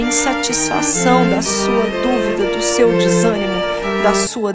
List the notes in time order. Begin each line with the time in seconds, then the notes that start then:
0.00 A#3 D4 A#4 F5
0.49 D#3 D#4 G5
0.71 D4
0.93 F3 C4 A4 F5
1.42 G3 G4 A#4 D#5
1.90 A3 F4 C5
2.37 A#3 A#4 D5
2.84 F3 A4 C5
3.32 A#3 A#4 D5
3.82 G3 G4 E5